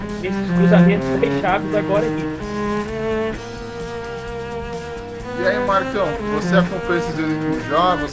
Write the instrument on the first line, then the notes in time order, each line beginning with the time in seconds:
cello
0.00 G#3
0.26 G3
0.48 F3
0.95 C3
1.18 C#3
1.43 D#3
2.39 G#3
2.86 A3
3.35 A#3
5.24 B3
5.73 C4
5.95 A#3
6.19 G#3
6.42 F3
6.67 A#3
7.13 D#3
7.61 D#4
7.85 D4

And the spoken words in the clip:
nesses cruzamentos das chaves agora aqui. E aí, Marcão, você acompanhou esses dois últimos jogos?